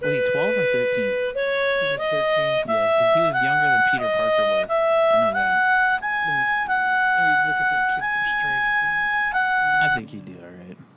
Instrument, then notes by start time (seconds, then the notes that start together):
clarinet
0.02 B4
1.35 C#5
1.98 D#5
2.67 E5
3.32 F#5
3.98 D#5
4.68 E5
5.33 F#5
6.01 G#5
6.67 F#5
8.00 G#5
9.32 F#5